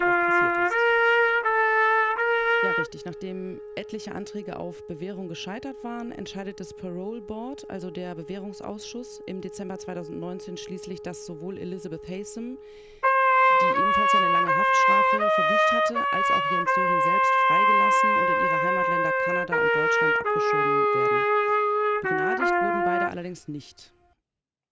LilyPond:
\new Staff \with { instrumentName = "trumpet" } { \time 4/4 \tempo 4 = 83 f'4 ais'4 a'4 ais'4 | gis'1~ | gis'1~ | gis'1~ |
gis'2 c''4 cis''4 | c''4 dis''4 cis''4 c''4~ | c''2. ais'4 | gis'2~ gis'8 fis'8 f'4 | }